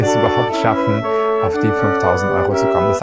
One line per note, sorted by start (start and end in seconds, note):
0.00 0.48 D4
0.00 0.49 F#4
0.00 0.73 A4
0.00 0.51 D5
0.49 1.01 C#4
0.49 0.99 E4
0.49 1.51 E5
0.73 0.98 B4
1.00 1.51 A3
1.00 2.24 A4
1.00 1.51 C#5
1.51 1.76 D4
1.51 2.50 D5
1.51 2.51 F#5
1.76 2.01 C#4
2.01 2.49 B3
2.24 2.99 G4
2.49 2.74 C#4
2.49 2.74 A#4
2.49 2.99 E5
2.74 2.99 B3
2.74 2.99 B4